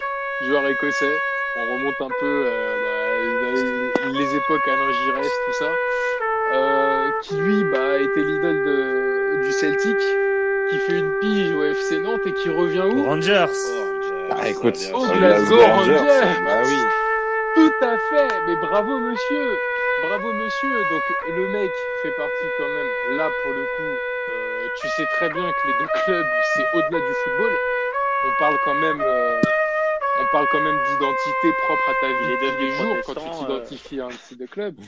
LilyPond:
\new Staff \with { instrumentName = "trumpet" } { \time 4/4 \tempo 4 = 58 cis''2 b'2 | cis''4 b'4 a'4 g'4~ | g'1~ | g'2~ g'8 a'4.~ |
a'2~ a'8 b'4 cis''8~ | cis''8 b'2.~ b'8 | dis''8 cis''8 dis''4 b'4 cis''4 | dis''4 cis''4 c''2 | }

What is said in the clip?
joueur écossais. On remonte un peu euh, bah, les, les époques Alain Giresse, tout ça. Euh, qui lui bah, était l'idole de- du Celtic, qui fait une pige au FC Nantes et qui revient où? Rangers. Oh, Rangers, Ah, écoute, Oh, Glasgow Rangers. Bah oui. Tout à fait, mais bravo monsieur, bravo monsieur. Donc le mec fait partie quand même, là pour le coup, euh, tu sais très bien que les deux clubs, c'est au-delà du football. On parle quand même, euh, on parle quand même d'identité propre à ta vie Il est tous les jours quand tu t'identifies à un type de club.